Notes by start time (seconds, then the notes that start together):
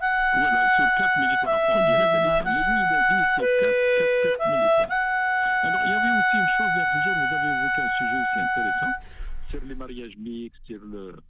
0.00 F#5
1.45 E5
2.44 F#5
3.40 B4
4.38 E5
4.88 F#5